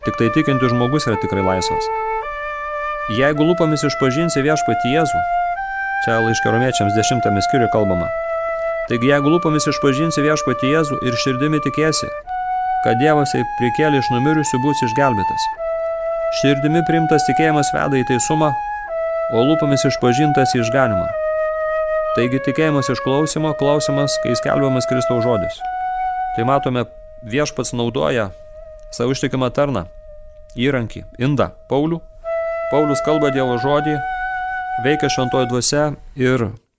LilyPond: \new Staff \with { instrumentName = "flute" } { \time 4/4 \tempo 4 = 54 d''4 a'4 d''4 e''4 | f''4 g''4 f''4 e''4 | d''2. fis''4 | gis''4 a''4 e''4 fis''4 |
gis''4 e''4 fis''8 e''8 dis''4 | cis''4 dis''4 e''4 fis''4 | dis''1~ | dis''4 e''4 fis''2 | }